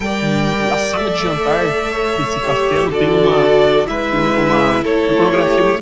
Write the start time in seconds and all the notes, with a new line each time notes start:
0.00 G3 A#4 D5 G5
0.95 A3 A4 E5
1.92 C#5
2.43 G4
2.88 D3 F#4 A4 D5
3.86 G#3 E4 B4 E5
4.82 A3 A4 C#5
5.32 G4